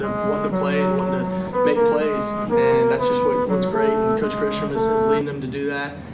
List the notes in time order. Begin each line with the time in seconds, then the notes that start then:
0.02 G#3
0.50 F#3
1.52 B3
1.75 A#3
1.98 G#3
2.48 A#3
2.97 B3
3.48 F#3
3.72 A3
4.20 G#3
4.74 A3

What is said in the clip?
to wanting to play and wanting to make plays, and that's just what, what's great. And Coach Grisham is, is leading them to do that,